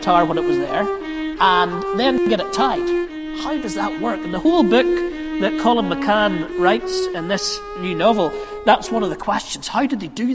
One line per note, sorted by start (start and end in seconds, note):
0.00 0.31 D#4
0.31 0.65 F4
0.68 1.00 G4
1.00 1.35 D#4
1.37 1.71 G#4
1.71 2.02 G4
2.02 2.36 F4
2.40 2.73 G4
2.73 3.07 F4
3.08 4.44 D#4
4.45 5.11 F4
5.11 5.76 D#4
5.76 6.10 C#4
6.14 6.48 D#4
6.48 6.80 F4
6.80 7.14 F#4
7.16 8.84 G#4
8.84 9.18 F#4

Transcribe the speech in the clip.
Tower when it was there, and then get it tied. How does that work? And the whole book that Colum McCann writes in this new novel, that's one of the questions. How did he do